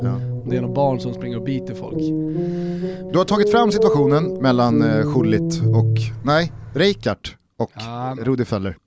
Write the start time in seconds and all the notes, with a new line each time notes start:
0.00 B2
0.48 F#3
1.91 D#3
2.34 F3
2.80 F#3
3.28 G#3
3.75 A3
4.20 F#3
4.68 D3
5.15 E3
5.59 A2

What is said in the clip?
Ja. Om det är något barn som springer och biter folk. Du har tagit fram situationen mellan eh, Schullit och, nej, Reikart och Ja, Rudi Feller.